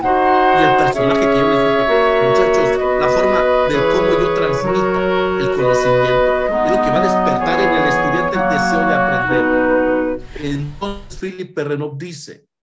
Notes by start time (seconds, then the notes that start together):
0.00 D#4 F#4 C5 F#5
0.93 C#4 G#4 C#5 E5
1.86 A#3 F#4
2.76 B3 B4 D#5
3.70 E3 G#4 C#5
4.61 F#3 F#4 A#4
5.56 B3 B4 D#5
6.48 G#3 B3 D#4
6.94 F#3
7.38 E3 G#4 C#5
8.32 F#3 A#3 F#4
9.24 B2 D#4 B4